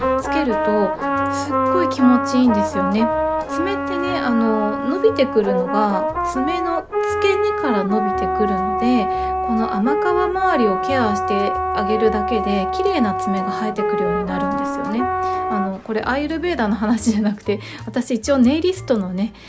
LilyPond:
\new Staff \with { instrumentName = "trombone" } { \time 4/4 \tempo 4 = 122 c'8 cis'8 dis'4 cis'4 c'4 | cis'4 dis'8 cis'8 dis'4 cis'4~ | cis'2. b8 cis'8 | dis'8 f'8 fis'4 gis'2 |
fis'1 | gis'4 fis'2.~ | fis'1 | gis'4 cis'4. fis'4. | }